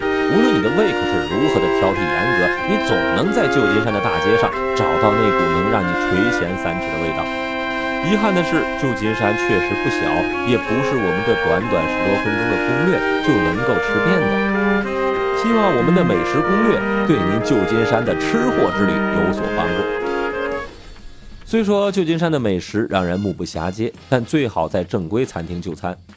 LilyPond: <<
  \new Staff \with { instrumentName = "oboe" } { \time 4/4 \tempo 4 = 93 dis''4 ais''2 gis''4 | g''4 f''4 g''4 e''4~ | e''4 f''4 g''2~ | g''2 gis''2~ |
gis''4 g''4 gis''2 | g''4 f''4 g''8 f''8 dis''4~ | dis''4 d''4 dis''4 f''4 | dis''2 c''4 ais'8 c''16 cis''16 | }
  \new Staff \with { instrumentName = "trumpet" } { \time 4/4 ais'2 c''2~ | c''8 ais'8 gis'4 cis''4 c''4~ | c''4. b'8 c''2~ | c''1 |
cis''2 c''4 ais'4~ | ais'8 c''8 d''2 c''4~ | c''4. ais'4 g'8 gis'4 | g'4 ais'4 gis'2 | }
  \new Staff \with { instrumentName = "horn" } { \time 4/4 g'4 f'4 g'4 f'4 | e'4 f'4 ais'4 g'4~ | g'4 f'4 e'2~ | e'2 f'2~ |
f'8 gis'8 ais'4 dis'4 f'4 | g'8 gis'8 ais'4. gis'8 g'4 | f'2 ais8 dis'4 d'8 | dis'2. f'8 cis'8 | }
  \new Staff \with { instrumentName = "cello" } { \time 4/4 dis'4 d'4 e'4 f'4 | c'4 cis'4 ais4 c'4~ | c'4 d'4 c'2~ | c'2 f'4 dis'4 |
cis'8 c'8 ais4 c'4 d'4 | dis'4 ais8 gis8 g4 c'8 ais8 | a8 f8 ais8 gis8 g8 dis8 ais4 | dis4 g4 gis8 ais8 cis'8 ais8 | }
>>